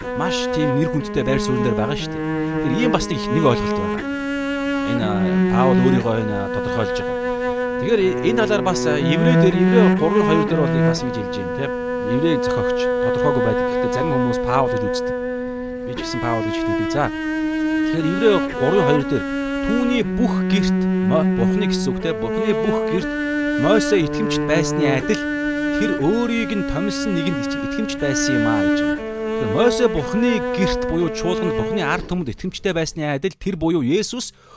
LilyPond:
\new Staff \with { instrumentName = "cello" } { \time 4/4 \tempo 4 = 60 b4 gis4 dis4 gis4 | cis'4 fis4 b2 | b,4 e8 fis8 gis8 e8 b4~ | b1 |
e'4 dis'4 cis'8 b8 cis'4 | fis2 a4 d'4 | d4 d'4 cis'2 | d'4 a4 b4 a4 | }